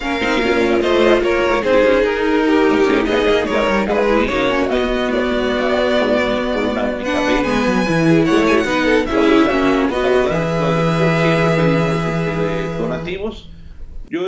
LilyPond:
<<
  \new Staff \with { instrumentName = "violin" } { \time 4/4 \tempo 4 = 147 f''2 dis''4 cis''4 | c''4 ais'2~ ais'8 dis''8~ | dis''8 cis''4 b'4 cis''4 dis''8~ | dis''8 d''2.~ d''8~ |
d''4~ d''16 fis''4 gis''4.~ gis''16~ | gis''16 fis''8 gis''16 fis''4~ fis''16 e''4.~ e''16~ | e''16 dis''4 e''2~ e''8.~ | e''1 | }
  \new Staff \with { instrumentName = "violin" } { \time 4/4 ais'2 c''4 ais'4 | gis'2 g'4. gis'8~ | gis'8 ais'4 gis'4 fis'4.~ | fis'1~ |
fis'4~ fis'16 b'2~ b'8 gis'16~ | gis'16 cis''4 b'8 a'8 gis'4 fis'8.~ | fis'16 b'2.~ b'8.~ | b'1 | }
  \new Staff \with { instrumentName = "viola" } { \time 4/4 cis'8 dis'8 f'2. | dis'1~ | dis'2 e'8 dis'8 cis'8 b8~ | b1~ |
b4~ b16 d'4 b4 e'8.~ | e'4~ e'16 dis'4 e'4 cis'8.~ | cis'16 fis'4 gis'2~ gis'8.~ | gis'1 | }
  \new Staff \with { instrumentName = "cello" } { \time 4/4 ais8 c'8 cis'4 a4 ais4 | c'8 cis'8 dis'2 cis'8 b8 | ais8 gis8 g8 gis4 ais4 b8~ | b1~ |
b2~ b16 gis8 fis8 e8.~ | e16 a4 b4 cis'4 ais8.~ | ais16 b4 e2~ e8.~ | e1 | }
>>